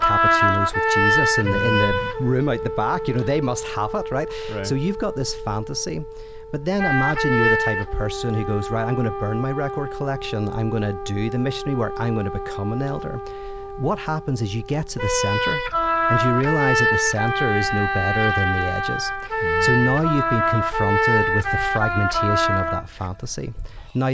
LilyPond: \new Staff \with { instrumentName = "oboe" } { \time 4/4 \tempo 4 = 84 e'4 a'4 b'4 a'4~ | a'1~ | a'4. g'8 a'4 g'4~ | g'1~ |
g'1~ | g'4 b'4 e'4 a'4 | g'2. a'4 | e'4 a'4 g'8 f'8 e'4 | }